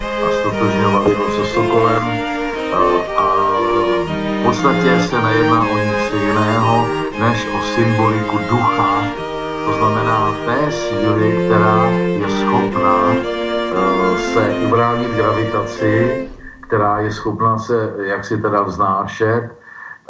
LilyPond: <<
  \new Staff \with { instrumentName = "violin" } { \time 4/4 \tempo 4 = 118 dis''2. f''4~ | f''4 dis''2 d''4 | dis''4 f''4 g''4 gis''4 | ais''2 gis''2 |
f''2 dis''2~ | dis''4 d''4 c''2 | ais'4 c''4 d''4 f''4~ | f''8 dis''8 d''2 c''4 | }
  \new Staff \with { instrumentName = "violin" } { \time 4/4 c''4 ais'4 c''2 | ais'4. a'8 ais'2~ | ais'4 gis'4 ais'4 c''4 | cis''8 dis''16 f''16 dis''8 ais'8 c''2~ |
c''4 ais'2.~ | ais'2 a'2 | g'4 f'2.~ | f'1 | }
  \new Staff \with { instrumentName = "viola" } { \time 4/4 gis'4 ais'4 gis'4 f'8 dis'8 | d'4 dis'8 f'8 g'4 f'4 | dis'4. d'8 dis'4. gis'8~ | gis'4 g'4 dis'2~ |
dis'4 d'4 g'2~ | g'4 f'2. | d'4 c'4 ais4 c'8 ais8 | c'4 ais2 c'4 | }
  \new Staff \with { instrumentName = "cello" } { \time 4/4 gis4 g4 gis4 a4 | ais4 c'4 ais2 | g4 f4 dis4 gis4 | dis'4 dis4 gis2~ |
gis4 ais4 dis2~ | dis4 ais4 f2 | g4 a4 ais4 a4~ | a4 ais2 a4 | }
>>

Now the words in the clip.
a stotožňovali ho se Sokolem. A v podstatě se nejedná o nic jiného, než o symboliku ducha, to znamená té síly, která je schopná se ubránit gravitaci, která je schopná se jaksi teda vznášet,